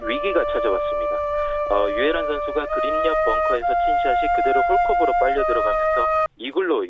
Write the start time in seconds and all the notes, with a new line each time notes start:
0.00 D5
2.67 D#5
3.61 F5
5.36 D#5